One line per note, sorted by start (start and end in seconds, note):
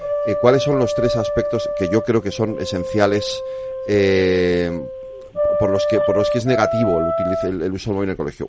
0.00 2.13 D5
2.13 5.35 C5
5.35 6.42 D5
6.45 7.52 E5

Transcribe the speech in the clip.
eh, ¿cuáles son los tres aspectos que yo creo que son esenciales eh, por los que por los que es negativo el, el, uso del móvil en el colegio.